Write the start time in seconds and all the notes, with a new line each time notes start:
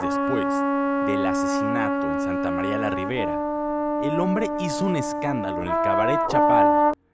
0.00 C#4
3.13 D4
5.65 E4
6.31 D4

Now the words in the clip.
después del asesinato en Santa María la Ribera, el hombre hizo un escándalo en el cabaret Chapala